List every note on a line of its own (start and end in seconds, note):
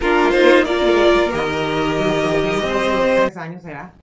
0.00 1.32 A#3
0.00 0.33 D4
0.00 0.65 F4
0.00 0.31 A#4
0.31 0.66 D#4
0.31 0.64 C5
0.65 1.30 F4
0.65 2.63 A#4
0.65 1.30 D5
1.30 2.62 D#3
1.30 3.27 G4
1.30 3.29 D#5
2.62 3.28 C4
2.62 3.29 C5